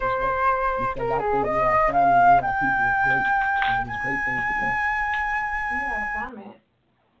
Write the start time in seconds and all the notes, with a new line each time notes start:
0.00 C5
0.98 A#4
1.19 G#4
1.43 D#5
1.92 F5
2.41 G5
3.87 G#5